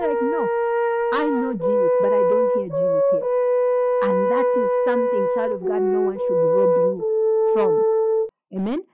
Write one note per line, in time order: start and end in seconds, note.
0.00 1.58 A#4
1.59 2.67 B4
2.70 3.21 C#5
3.21 5.61 B4
5.61 6.15 F#4
6.15 6.95 B4
6.98 8.29 A4